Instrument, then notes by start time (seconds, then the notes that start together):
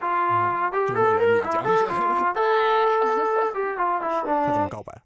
trombone
0.01 F4
0.72 G4
0.95 A4
1.19 A#4
1.44 E4
1.64 A4
1.89 F4
2.35 A4
3.54 G4
3.77 F4
4.01 E4
4.25 D4